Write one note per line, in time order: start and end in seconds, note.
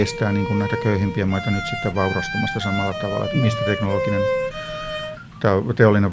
0.00 1.28 A#4
1.29 1.93 F5
1.95 2.59 G5
2.59 2.90 F5
2.90 3.23 D#5
3.23 3.87 D5
3.87 4.50 C5
4.50 5.15 D#5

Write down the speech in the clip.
estää niin kuin näitä köyhimpiä maita nyt sitten vaurastumasta samalla tavalla, että mistä teknologinen teollinen